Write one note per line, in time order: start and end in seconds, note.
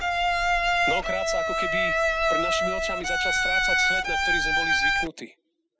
0.00 1.02 F5
1.03 3.03 E5
3.03 4.04 F#5
4.04 5.05 G5